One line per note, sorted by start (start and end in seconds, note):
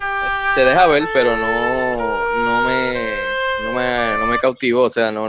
0.00 0.97 G4
0.98 1.97 A4
1.98 2.93 A#4
2.93 3.92 C5
3.96 4.43 D5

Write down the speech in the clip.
se deja ver, pero no, no me, no me, no me cautivó, o sea, no,